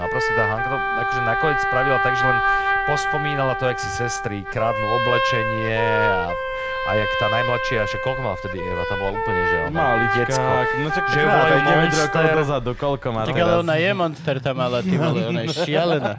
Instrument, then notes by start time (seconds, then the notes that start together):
oboe
0.00 A4
0.56 G4
4.56 C5
5.75 A#4
6.28 C5
8.56 B4
9.12 A4
9.74 G4
10.30 A4
10.88 G4